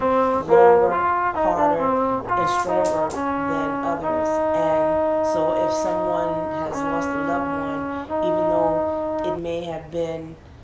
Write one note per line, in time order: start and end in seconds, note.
0.00 0.44 C4
0.47 0.90 A#3
0.90 1.35 F4
1.35 1.56 D#4
1.56 1.78 D4
1.78 2.23 C4
2.28 2.67 F4
2.67 3.11 D#4
3.14 4.01 C#4
4.01 6.70 D#4
6.73 8.07 C#4
8.07 9.39 D#4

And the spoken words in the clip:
longer, harder, and stronger than others. And so, if someone has lost a loved one, even though it may have been,